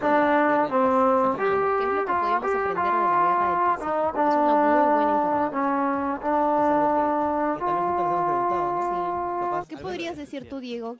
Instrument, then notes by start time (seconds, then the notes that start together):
trombone
0.01 D4
0.69 C4
1.38 G4
2.07 F4
2.42 G4
2.76 F4
3.79 D#4
4.15 D4
5.51 C#4
6.21 D4
7.59 F4